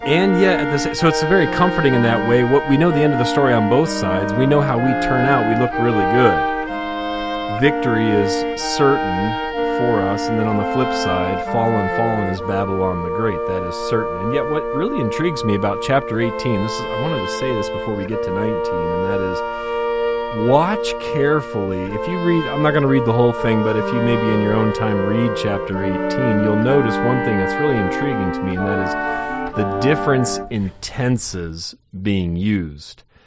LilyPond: <<
  \new Staff \with { instrumentName = "flute" } { \time 4/4 \tempo 4 = 63 f''4 g''2 f''4 | dis''4 f''4 g''4 f''4~ | f''4 g''4 f''2~ | f''4 d''2.~ |
d''4 c''2 d''4~ | d''2. c''4 | d''2 c''4 d''4 | ais'2 a'4 g'4 | }
  \new Staff \with { instrumentName = "oboe" } { \time 4/4 ais'1~ | ais'4 gis'4 g'4 c''4 | ais'2. c''4 | a'4 ais'2.~ |
ais'4 c''2 ais'4~ | ais'2. c''4 | ais'2. a'4 | g'2 fis'4 d'4 | }
  \new Staff \with { instrumentName = "clarinet" } { \time 4/4 d'4 dis'2 d'4 | dis'4 d'4 dis'2 | d'4 dis'4 d'4 c'4 | f'1~ |
f'1~ | f'1~ | f'4 g'2 d'4~ | d'4 dis'8 c'8 a8 ais16 c'16 ais4 | }
  \new Staff \with { instrumentName = "bassoon" } { \time 4/4 ais4 dis8 f8 g8 dis8 ais4 | g4 f4 dis4 gis4 | ais4 dis4 ais4 a4 | g8 f8 ais2.~ |
ais4 a2 ais4~ | ais2. a4 | ais8 a8 g8 f8 e4 fis4 | g4 c4 d4 g,4 | }
>>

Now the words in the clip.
and yet at this so it's very comforting in that way. What we know the end of the story on both sides. We know how we turn out. We look really good. Victory is certain for us. And then on the flip side fallen fallen is babylon the great. That is certain. And yet what really intrigues me about chapter 18 this is i wanted to say this before we get to 19 and that is watch carefully. If you read i'm not going to read the whole thing but if you maybe in your own time read chapter 18 you'll notice one thing that's really intriguing to me and that is the difference in tenses being used.